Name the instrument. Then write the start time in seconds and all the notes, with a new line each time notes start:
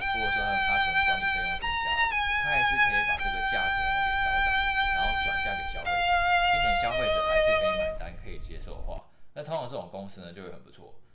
violin
0.00 G5
1.61 A#5
2.11 G#5
3.19 G5
5.85 F5
6.90 D#5